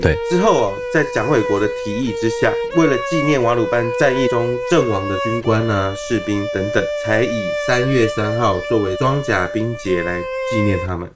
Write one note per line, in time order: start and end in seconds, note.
0.00 0.67 A#4
0.67 2.03 B4
2.05 2.70 A#4
2.70 3.38 C#5
3.38 4.74 B4
4.74 5.42 C#5
5.44 9.85 D5
9.85 10.87 C5